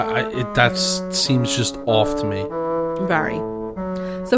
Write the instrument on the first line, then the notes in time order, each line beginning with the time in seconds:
bassoon
0.00 A3
0.32 G#3
0.62 F#3
1.23 C#3
1.86 D3
2.49 E3
3.10 A2
3.75 F#3